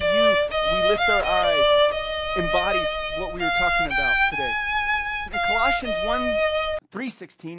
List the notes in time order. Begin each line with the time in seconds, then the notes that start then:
0.00 D5
0.50 D#5
0.97 F5
1.23 D#5
1.43 D5
1.91 D#5
3.39 F5
3.89 G5
4.31 G#5
5.32 F5
5.84 D#5